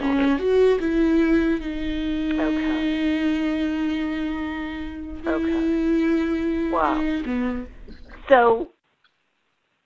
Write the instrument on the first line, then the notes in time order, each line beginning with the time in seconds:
viola
0.00 C#4
0.38 F#4
0.79 E4
1.60 D#4
5.23 E4
6.82 D#4
7.25 B3